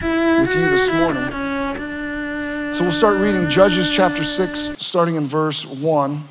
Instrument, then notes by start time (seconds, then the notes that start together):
cello
0.01 E4
0.45 F#4
0.88 E4
1.12 D4
1.31 C#4
1.77 D4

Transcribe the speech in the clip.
with you this morning. So we'll start reading Judges chapter 6, starting in verse 1.